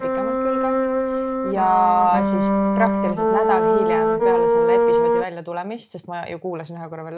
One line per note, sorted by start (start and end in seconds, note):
0.00 1.55 C4
1.55 2.08 G#3
2.11 3.15 G3
3.15 4.18 A3
4.18 5.23 A#3